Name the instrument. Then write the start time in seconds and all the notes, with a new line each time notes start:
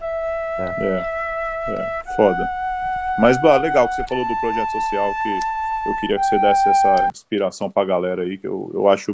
flute
0.00 E5
2.05 F#5
4.08 A5
6.14 G5